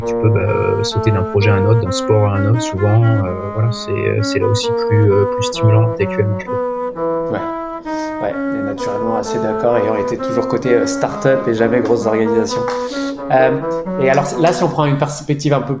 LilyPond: \new Staff \with { instrumentName = "bassoon" } { \time 4/4 \tempo 4 = 130 ais,4 ais4 a4 ais4 | c'4 cis'8 dis'8 f'8 cis'8 gis4~ | gis4 cis'8 b8 ais4 b4 | e4 fis4 b4 e4 |
e'4 dis'4 cis'4 b4 | a4 b4 c'4 cis'4 | gis4 cis4 gis8 ais8 b4 | cis'8 cis8 dis8 e8 fis4 b,4 | }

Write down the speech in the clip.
que tu peux bah, sauter d'un projet à un autre, d'un sport à un autre. Souvent, voilà, c'est là aussi plus plus stimulant intellectuellement, je trouve. Ouais, Ouais, on est naturellement assez d'accord, ayant été toujours côté euh, start-up et jamais grosse organisation. Euh, et alors là, si on prend une perspective un peu